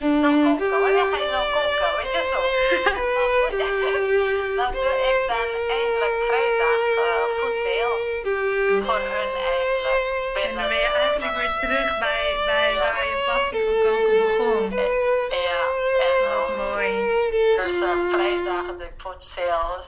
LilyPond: \new Staff \with { instrumentName = "violin" } { \time 4/4 \tempo 4 = 102 d'4 g'4 d''4. c''8~ | c''4 b'4 g'2 | c''4 ais'2.~ | ais'2 g'4 c''4~ |
c''2 d''4 e''4~ | e''8 d''4. cis''4 a'4~ | a'4 b'4 c''2~ | c''8 ais'4 a'8 f'2 | }